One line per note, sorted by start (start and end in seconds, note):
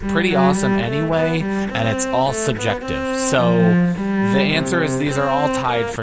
0.02 0.28 G3
0.28 0.56 F#3
0.56 0.84 G3
0.84 1.13 A3
1.13 1.40 B3
1.40 1.68 G3
1.70 2.26 C4
2.27 2.55 A3
2.57 2.81 B3
2.81 3.38 C4
3.38 3.94 F3
3.96 4.49 G3
4.49 5.06 C3
5.09 5.65 C4
5.65 5.93 A#3